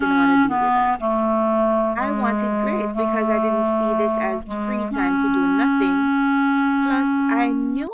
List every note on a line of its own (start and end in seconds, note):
0.00 0.49 C#4
0.49 0.98 B3
1.00 1.97 A3
1.97 2.94 G#3
2.94 4.41 A3
4.46 4.91 G#3
4.91 7.86 C#4